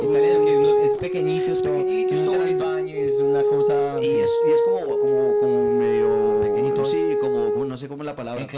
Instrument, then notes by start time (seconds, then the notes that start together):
horn
0.00 G#4
0.98 F#4
2.93 G#4
3.92 A#4
4.81 G#4